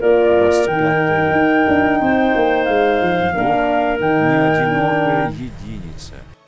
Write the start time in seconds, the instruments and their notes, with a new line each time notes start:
0.00 tuba A#3, horn F4, clarinet A#4, flute D5
0.66 tuba D#3, horn D#4, flute G5
1.31 tuba D#4
1.67 tuba D4
2.00 tuba C4, clarinet C5
2.35 tuba A#3
2.64 tuba G#3, flute F5
3.01 tuba F3
3.34 tuba A#3, horn D4, clarinet A#4
3.99 tuba D#3, horn D#4, flute G5
4.65 horn D4